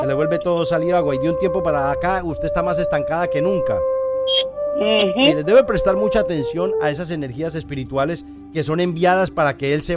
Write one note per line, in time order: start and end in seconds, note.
0.00 0.45 D5
0.47 2.28 C5
2.28 3.18 D5
3.18 4.53 C5
4.53 5.20 D5
5.20 5.43 C5
5.43 5.66 D5
5.66 6.33 C5
6.34 6.55 A#4
6.55 7.00 A4